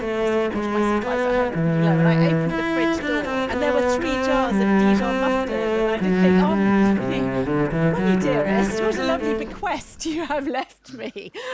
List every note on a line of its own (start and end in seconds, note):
0.00 0.50 A3
0.53 1.02 G#3
1.02 1.51 B3
1.54 2.49 E3
2.49 2.99 E4
3.01 3.24 D4
3.24 3.49 C4
3.51 4.01 B3
4.02 4.49 C4
4.49 4.99 G3
5.00 5.47 C4
5.47 5.97 A3
6.00 6.47 F#3
6.47 6.96 G3
6.98 7.45 C3
7.45 7.70 D3
7.71 7.96 E3
7.97 8.21 F#3
8.21 8.45 D3
8.45 8.70 G3
8.70 8.95 A3
8.96 9.19 C4
9.19 9.44 A3